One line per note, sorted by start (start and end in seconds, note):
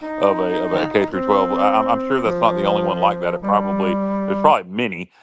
0.01 1.12 D#4
1.12 2.25 C4
2.25 3.38 F3
3.42 4.53 G3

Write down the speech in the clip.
of a of a Yeah. K through 12. I- I'm, I'm sure that's not the only one like that. It probably there's probably many.